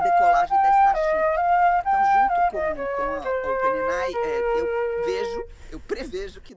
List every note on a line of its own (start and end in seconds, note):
0.00 0.45 F5
0.49 0.94 G5
0.94 1.36 D#5
1.36 1.82 F5
1.85 2.28 G5
2.28 2.51 F5
2.52 2.75 D#5
2.76 3.21 C#5
3.24 4.12 C5
4.12 5.48 A#4